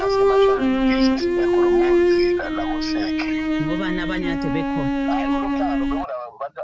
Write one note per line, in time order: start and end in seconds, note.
0.00 0.57 G4
0.57 1.18 C4
1.19 2.40 F4
2.43 4.21 D#4
4.21 6.03 C#4